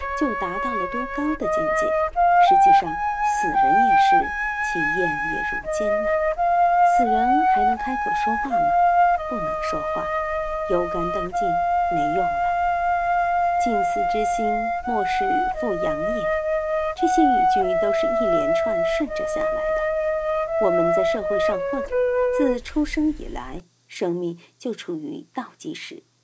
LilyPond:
\new Staff \with { instrumentName = "flute" } { \time 4/4 \tempo 4 = 85 cis''2 dis''4 f''8 g''8 | gis''4 g''4 gis''2 | dis''4 f''4 fis''4 gis''4 | f''4 dis''2. |
f''1~ | f''4 fis''4 dis''2 | fis''4 e''2 dis''4~ | dis''4 e''4 dis''8 cis''8 b'4 | }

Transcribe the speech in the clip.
就达到了多高的境界。实际上，死人也是，其咽也如坚呐。死人还能开口说话吗？不能说话，油干灯尽，没用了。近似之心，莫使复阳也。这些语句都是一连串顺着下来的。我们在社会上混，自出生以来，生命就处于倒计时，